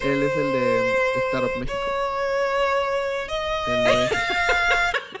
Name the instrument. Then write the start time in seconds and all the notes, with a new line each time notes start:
violin
0.00 C5
1.67 C#5
3.28 D#5
4.11 F5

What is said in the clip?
Él es el de Startup México. El de...